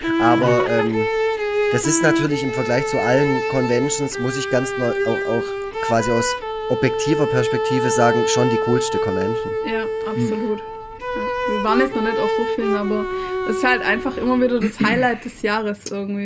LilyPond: \new Staff \with { instrumentName = "violin" } { \time 4/4 \tempo 4 = 131 e'4 fis'8 gis'8 a'4 gis'4 | e'4 a'2.~ | a'4 g'2.~ | g'8 a'8 b'4 a'2~ |
a'1~ | a'1 | b'4. g'8 a'4. g'8 | fis'1 | }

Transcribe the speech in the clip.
Aber ähm, das ist natürlich im Vergleich zu allen Conventions, muss ich ganz neu, auch, auch quasi aus objektiver Perspektive sagen, schon die coolste Convention. Ja, absolut. Ja. Wir waren jetzt noch nicht auf so vielen, aber es ist halt einfach immer wieder das Highlight des Jahres irgendwie.